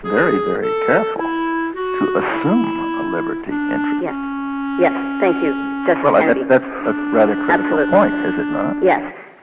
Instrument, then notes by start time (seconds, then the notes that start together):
clarinet
0.03 G#4
0.60 A4
1.17 E4
1.73 F#4
2.28 E4
3.47 D4
4.03 C#4
6.79 D4